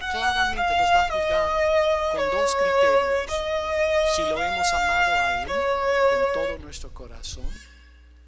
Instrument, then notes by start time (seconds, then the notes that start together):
violin
0.00 F#5
0.57 F5
1.10 D#5
2.17 C#5
3.28 D#5
4.36 F5
5.47 C#5